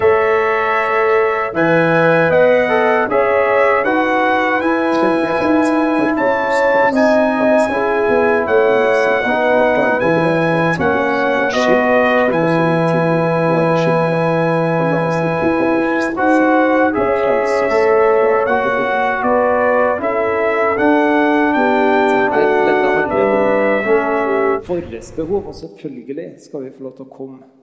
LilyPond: <<
  \new Staff \with { instrumentName = "trumpet" } { \time 4/4 \tempo 4 = 78 e''2 gis''4 fis''4 | e''4 fis''4 gis''2 | a''4 gis''2 fis''4~ | fis''4 gis''4 fis''4 dis''4 |
gis''1~ | gis''4 fis''4 e''2 | fis''4 d''4 e''4 fis''4 | g''4 fis''4 e''2 | }
  \new Staff \with { instrumentName = "horn" } { \time 4/4 cis''2 e''4 dis''4 | cis''4 b'2. | cis''4 dis''4 gis'4 cis''4 | b'2 cis''4 b'4~ |
b'1~ | b'4 c''4 cis''2~ | cis''4 b'4 a'2 | g'4 fis'4 b'4 a'8 g'8 | }
  \new Staff \with { instrumentName = "trombone" } { \time 4/4 a'2 b'4. a'8 | gis'4 fis'4 e'2~ | e'4 dis'4 e'2 | dis'4 e'4 cis'4 fis'4 |
e'1~ | e'4 fis'4 gis'4 a'4 | fis'2 e'4 d'4~ | d'2. cis'4 | }
  \new Staff \with { instrumentName = "tuba" } { \time 4/4 a2 e4 b4 | cis'4 dis'4 e'4 dis'4 | cis'4 c'4 cis'8 b8 a4 | b4 e4 ais4 b4 |
e1 | e'4 dis'4 cis'4 a4 | ais4 b4 cis'4 d'4 | b4 a4 g4 a4 | }
>>